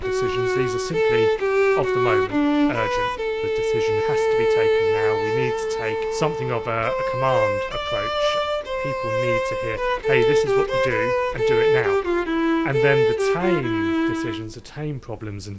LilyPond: \new Staff \with { instrumentName = "violin" } { \time 4/4 \tempo 4 = 132 fis'2 a'4 g'4 | fis'4 d'4 b'4 a'4~ | a'1~ | a'2. c''4~ |
c''4 d''2 c''4~ | c''4. b'8 a'4 g'8 c''8 | b'4 a'4 g'8 f'8 e'4 | a'4 g'8 f'8 e'2 | }